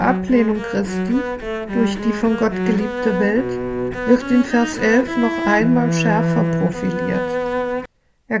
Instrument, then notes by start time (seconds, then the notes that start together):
cello
0.00 F#3
0.29 G#3
0.55 A#3
0.86 F#3
1.11 B3
1.40 A3
1.68 G3
1.97 G#3
2.25 A#3
2.50 F#3
2.78 B3
3.36 B2
3.94 B3
4.20 C#4
4.49 D#4
4.77 B3
5.06 E4
5.60 E3
6.72 B3